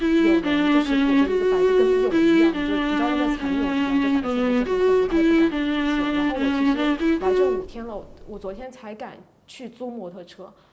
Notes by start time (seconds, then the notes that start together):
0.00 E4
0.43 D4
0.85 C#4
1.26 F#4
2.11 E4
2.53 D4
3.39 C#4
4.23 B3
4.65 F#4
5.11 E4
5.50 D4
6.35 C#4
6.76 D4
6.99 E4
7.20 F#4